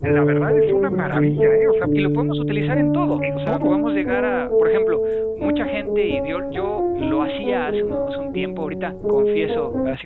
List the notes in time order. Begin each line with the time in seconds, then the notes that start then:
0.01 D3
0.46 A3
0.66 G3
0.90 F#3
1.13 D3
1.37 A3
1.83 D3
2.71 D4
3.16 C#4
3.60 D4
4.05 B3
4.49 A3
5.41 D4
5.63 C#4
5.85 G#3
6.09 C#4
6.54 F#4
6.77 F4
7.00 D#4
7.21 C#4
7.43 B3
7.66 G#3
7.90 C#4
8.33 F#3
9.02 G#3
9.48 A#3
9.73 C4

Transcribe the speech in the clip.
La verdad es una maravilla, ¿eh? O sea, y lo podemos utilizar en todo. En o sea, todo. podemos llegar a, por ejemplo, mucha gente y yo, yo lo hacía hace un, hace un tiempo, ahorita confieso, así